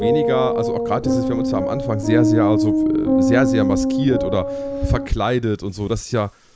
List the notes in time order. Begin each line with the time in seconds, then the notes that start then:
0.00 A#3
1.05 C4
1.56 C#4
2.03 D#4
3.06 C4
4.10 C#4